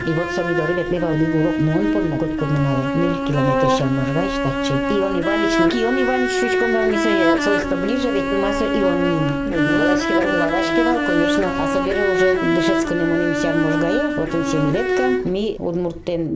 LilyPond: \new Staff \with { instrumentName = "cello" } { \time 4/4 \tempo 4 = 126 f'2 dis'2~ | dis'4 cis'2 c'4 | cis'2. e'4 | fis'2~ fis'8 e'4 d'8 |
cis'1 | d'4 e'8 d'8 e'4 d'4 | cis'4 fis'4 e'4 d'4~ | d'2 cis'4 fis'4 | }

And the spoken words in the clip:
И вот со мидоры ветлевал одиг урок нуын подна коть куднунале. Нюль километр щам можгай штатче. Ион Иванич, на Ион Иванич ручком вал мисое свойство ближе, ведь масо Ион ним. Ну, ну, Валашкевал, Он да. Валашкевал, конечно. А собере уже дышецко не моним сям можгае. Вот он семилетка. Ми удмуртен